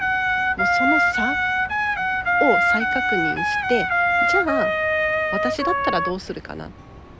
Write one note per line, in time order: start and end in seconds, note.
0.00 0.56 F#5
0.57 1.13 F5
1.13 1.68 F#5
1.69 1.96 G#5
1.96 2.23 F#5
2.25 2.80 F5
2.80 3.35 F#5
3.36 3.63 G#5
3.63 3.90 F#5
3.90 4.45 F5
4.46 5.57 D#5
5.59 6.14 C#5